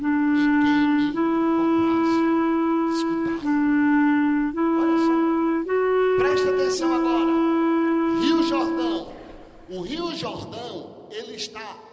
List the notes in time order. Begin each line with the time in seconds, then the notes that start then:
0.00 D4
1.13 E4
3.42 D4
4.53 E4
5.65 F#4
6.77 E4